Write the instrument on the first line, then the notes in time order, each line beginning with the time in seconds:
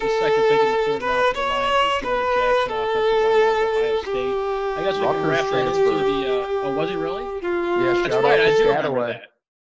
violin
0.00 A4
1.00 B4
1.34 C#5
2.03 B4
2.68 A4
4.05 G4
7.41 F4
8.09 A4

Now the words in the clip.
The second pick in the third round for the Lions was Jonah Jackson, offensive lineman out of Ohio State. I guess we Rutgers can wrap transfer. that into the. Uh, oh, was he really? Yeah, that's right. I do remember that.